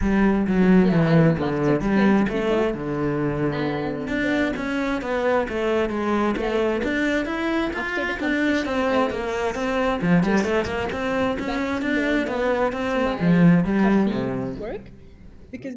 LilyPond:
\new Staff \with { instrumentName = "cello" } { \time 4/4 \tempo 4 = 132 g4 fis4 e4 d4 | g4 a4 d2~ | d4 d'4 cis'4 b4 | a4 gis4 a4 d'4 |
e'4 f'4 d'4 c'4 | ais4 c'4 f8 g8 a8 ais8 | c'4 cis'4 d'4 b4 | c'4 f4 g4 c4 | }